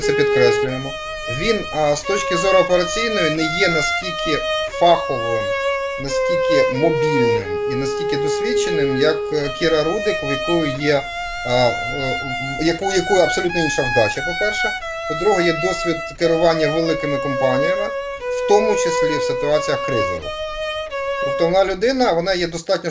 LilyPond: \new Staff \with { instrumentName = "violin" } { \time 4/4 \tempo 4 = 89 gis'4 dis''2 cis''4 | dis''4 f''4 dis''4 cis''4~ | cis''4 c''4 ais'4 gis'4~ | gis'2 dis''2 |
f''2. fis''4 | gis''4 fis''4 e''2 | dis''4 cis''2 b'4~ | b'4 cis''4 dis''4 cis''4 | }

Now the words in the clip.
це підкреслюємо. Він з точки зору операційної не є настільки фаховим, настільки мобільним і настільки досвідченим, як е, Кіра Рудик, у якої є яку, яку абсолютно інша вдача, по-перше. По-друге, є досвід керування великими компаніями, в тому числі в ситуаціях кризових. Тобто вона людина, вона є достатньо